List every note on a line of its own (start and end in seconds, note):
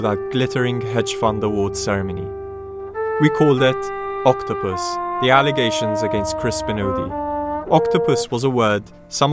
0.00 2.93 G4
2.93 3.52 A4
3.56 4.70 G4
4.70 5.29 F4
5.33 6.79 D#4
6.79 7.07 C4
7.07 7.66 D4
7.68 8.26 A#3